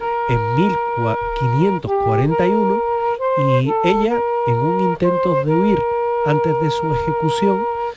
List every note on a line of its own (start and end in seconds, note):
0.00 1.81 A#4
1.84 2.27 G4
2.27 3.17 A#4
3.17 3.63 C5
3.63 4.07 A4
4.07 4.98 A#4
5.02 5.45 C5
5.45 7.94 A#4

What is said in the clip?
en 1541 y ella en un intento de huir antes de su ejecución